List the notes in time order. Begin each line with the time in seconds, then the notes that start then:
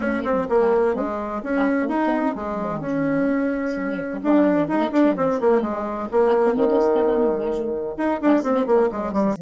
0.00 C#4
0.24 C4
0.49 A#3
0.95 G#3
1.43 C#4
1.88 D#4
2.35 G#3
2.80 C#4
4.23 D4
4.67 D#4
4.91 D4
5.16 C4
5.40 A#3
5.61 G#3
6.11 A#3
6.55 D#3
7.97 D#4
8.21 D4
8.43 C4
8.66 A#3
8.91 G#3
9.12 G3